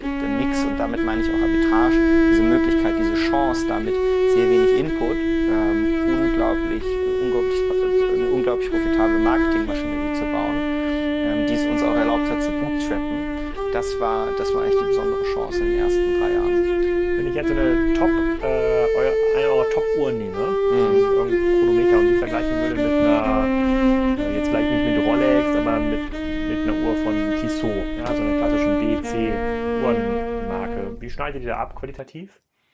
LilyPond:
\new Staff \with { instrumentName = "viola" } { \time 4/4 \tempo 4 = 62 cis'4 e'2. | fis'4 e'2 fis'4~ | fis'4 e'4 d'2~ | d'2 g'2 |
f'2 e'4 a'4~ | a'4 g'4 f'4 dis'8 d'8 | c'4 d'2 dis'4~ | dis'4 d'4 ais2 | }